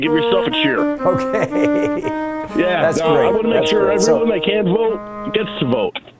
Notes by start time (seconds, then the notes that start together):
0.05 A#3
0.49 D#4
0.75 D4
0.97 C4
1.49 D4
2.01 D#4
2.48 G#3
3.02 A#3
3.40 D#3
4.87 G#3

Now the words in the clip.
Give yourself a cheer. Okay. Yeah, that's no, great. I want to make that's sure great. everyone so, that can vote gets to vote.